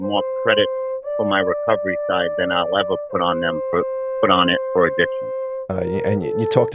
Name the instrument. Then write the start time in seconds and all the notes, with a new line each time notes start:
horn
0.00 C5
1.03 D5
3.10 C5
5.69 A#4
6.21 A4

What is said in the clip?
more credit for my recovery side than I'll ever put on them for put on it for addiction. Uh, and you, you talked